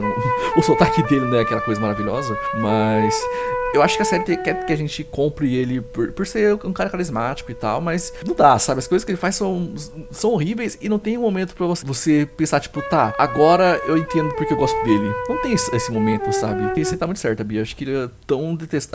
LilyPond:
\new Staff \with { instrumentName = "flute" } { \time 4/4 \tempo 4 = 113 b'4 a'4 d''2 | cis''4 a'4 b'4 a'4 | fis'4 b'2.~ | b'1~ |
b'1~ | b'1 | cis''2~ cis''8 b'8 a'4 | b'2 a'8 g'8 fis'4 | }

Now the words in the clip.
Não, o sotaque dele não é aquela coisa maravilhosa. Mas eu acho que a série quer que a gente compre ele por, por ser um cara carismático e tal, mas não dá, sabe? As coisas que ele faz são, são horríveis e não tem um momento pra você, você pensar, tipo, tá, agora eu entendo porque eu gosto dele. Não tem esse, esse momento, sabe? E você tá muito certa, Bia. Acho que ele é tão detestável.